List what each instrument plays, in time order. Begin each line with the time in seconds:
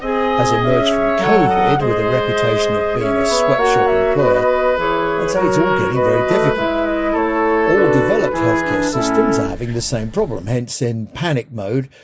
0.00 bassoon C4, clarinet G#4, oboe D#5, flute G#5
0.62 bassoon C#4, flute E5
0.90 oboe C#5
1.18 bassoon F#3, clarinet A4, flute F#5
1.49 oboe D#5
1.77 bassoon G#3, clarinet G#4, oboe C5, flute D#5
2.98 bassoon C#4, oboe C#5, flute E5
3.28 bassoon B3
3.56 bassoon A#3, clarinet F#4, flute F#5
3.87 flute E5
4.17 bassoon B3, oboe B4, flute D#5
4.76 bassoon E3, clarinet G#4, flute C#5
5.35 bassoon F#3, clarinet F#4, oboe A#4
5.94 bassoon B3, oboe B4, flute D#5
6.28 bassoon A3
6.55 bassoon G#3, clarinet E4, flute E5
6.86 flute D#5
7.12 bassoon A3, oboe A4, flute C#5
7.71 bassoon D3, clarinet F#4, flute B4
8.31 bassoon E3, clarinet E4, oboe G#4
8.64 clarinet D4
8.91 bassoon A2, clarinet C#4, oboe E4, flute A4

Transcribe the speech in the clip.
has emerged from COVID with a reputation of being a sweatshop employer and so it's all getting very difficult. All developed healthcare systems are having the same problem. Hence, in panic mode,